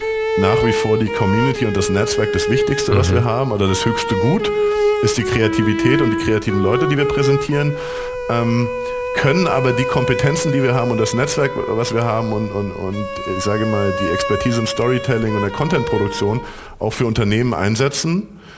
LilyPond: \new Staff \with { instrumentName = "violin" } { \time 4/4 \tempo 4 = 116 a'2 ais'4 gis'4~ | gis'2. ais'4~ | ais'8 gis'4. fis'8 e'4.~ | e'8 fis'4 gis'4 b'4.~ |
b'1~ | b'1~ | b'4 cis''2.~ | cis''4. b'8 ais'2 | }